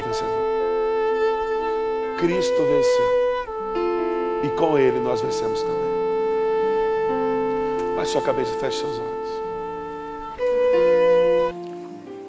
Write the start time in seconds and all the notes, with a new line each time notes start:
0.00 A4
2.30 B4
3.45 A4
10.38 B4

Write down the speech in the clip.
vencedor. Cristo venceu. E com Ele nós vencemos também. Baixe sua cabeça feche seus olhos.